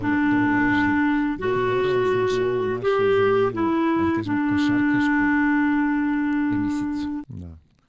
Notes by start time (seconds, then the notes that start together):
0.01 D4
1.38 F#4
2.81 G4
3.53 E4
4.24 D4